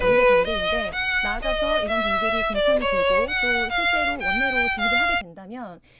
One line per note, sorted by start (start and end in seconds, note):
0.00 0.44 B4
0.44 0.91 D#5
0.92 1.38 F#5
1.42 1.88 D#5
1.88 2.54 E5
2.54 2.77 D5
2.81 3.27 C#5
3.27 3.69 F#5
3.69 4.16 F5
4.19 4.78 G5
4.78 5.21 F5